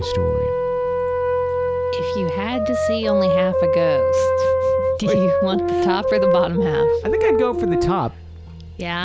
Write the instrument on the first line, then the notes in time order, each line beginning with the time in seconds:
horn
0.00 B4
2.51 D#5
3.02 C#5
3.51 C5
5.02 C#5
5.50 F4
6.01 C5
6.54 A#4
7.02 A4
7.52 F4